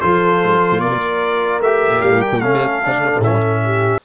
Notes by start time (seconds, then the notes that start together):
0.00 F3 F4 A4 C5
0.80 A#3 A#4 D5
1.60 A3 G4 E5
2.02 G3 F5
2.21 G5
2.39 A3 C#4 A4 F5
2.83 D4
3.18 A2 E5
3.24 C#4
3.64 G4